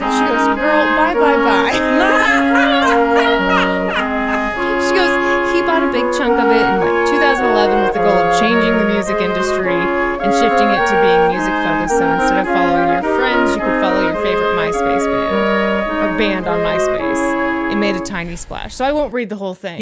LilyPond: <<
  \new Staff \with { instrumentName = "flute" } { \time 4/4 \tempo 4 = 106 gis'8 ais'8 c''4 cis''4 dis''4 | f''2 dis''2 | cis''2. fis''4 | gis''4 fis''4 f''4 dis''4~ |
dis''4 cis''4 f''4 g''4 | gis''4 g''4 f''4 dis''4~ | dis''2 f''8 dis''4.~ | dis''8 cis''8 dis''4 cis''2 | }
  \new Staff \with { instrumentName = "oboe" } { \time 4/4 dis'4 gis'4 ais'4 gis'4~ | gis'4 ais'2 gis'4~ | gis'2. ais'4 | cis''4. c''8 cis''2 |
c''4 gis'4 cis''2 | c''4 ais'4 gis'8 g'16 gis'16 ais'4 | gis'8 ais'8 c''4 cis''2~ | cis''4 c''4 gis'2 | }
  \new Staff \with { instrumentName = "clarinet" } { \time 4/4 c'8 cis'8 dis'4 cis'4 dis'4 | cis'2. c'4 | f'2. cis'4 | f'4 fis'4 gis'4 ais'4 |
gis'8 fis'8 f'4 gis'4 ais'4 | dis'4 cis'8 dis'8 f'4 g'8 f'8 | dis'4 gis'2 ais'4 | dis'4 gis'8 fis'8 e'2 | }
  \new Staff \with { instrumentName = "bassoon" } { \time 4/4 gis2 ais4 c'4 | cis'4 ais4 fis4 gis4 | cis2 cis'8 b8 ais4~ | ais4 dis4 f4 fis4 |
gis4 cis4 cis'8 c'8 ais4 | gis4 ais8 c'8 cis'4 dis'8 cis'8 | c'4 gis4 cis'4 g4 | gis2 cis2 | }
>>